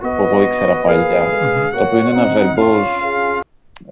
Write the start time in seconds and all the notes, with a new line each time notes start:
0.00 B3 F#4 B4 D#5
0.84 A#3 G#4 F5
1.30 G#3
1.72 A#3 F#4 C#5 F#5
2.13 C4 D#4 D#5
2.56 C#4 F4 C#5 F5
3.01 G#4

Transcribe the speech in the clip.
που εγώ ήξερα το οποίο είναι ένα verbose ε,